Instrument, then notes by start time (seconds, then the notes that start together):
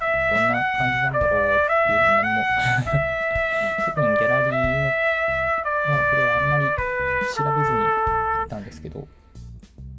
trumpet
0.00 E5
0.54 F#5
1.12 D5
1.68 E5
2.23 F#5
2.85 E5
3.95 D5
4.51 E5
5.64 D5
6.77 B4
7.36 A4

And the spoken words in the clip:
どんな感じなんだろうっていうのも何も特にギャラリーのほどはあんまり調べずに行ったんですけど